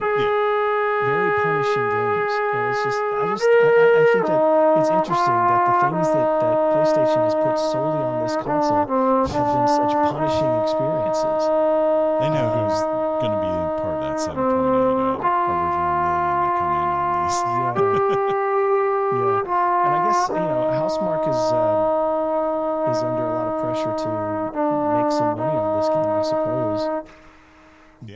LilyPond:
\new Staff \with { instrumentName = "trombone" } { \time 4/4 \tempo 4 = 71 gis'1 | ais'4 dis'4 f'4 dis'4~ | dis'2 d'8 c'8 d'4 | dis'1~ |
dis'4 c'4 f'2~ | f'4 g'2 f'4 | dis'1~ | dis'4 d'4 dis'2 | }